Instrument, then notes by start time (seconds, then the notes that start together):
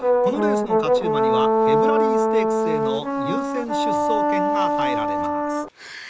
trombone
0.00 B3
0.35 G#3
0.67 A3
0.83 B3
1.02 A3
3.02 C#4
3.67 D4